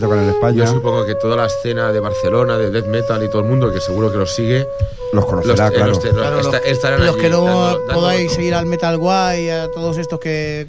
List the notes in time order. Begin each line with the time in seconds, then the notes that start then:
0.01 G#4
0.57 A#4
0.83 C5
1.09 C#5
1.68 C5
2.77 C#5
4.97 B4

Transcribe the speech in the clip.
tocan en España. Yo supongo que toda la escena de Barcelona, de death metal y todo el mundo, que seguro que los sigue, Los conocerá, los- eh, claro. los te- Claro, esta- los, estarán los allí que no dándolo- dándolo podáis todo. ir al Metal Guay, a todos estos que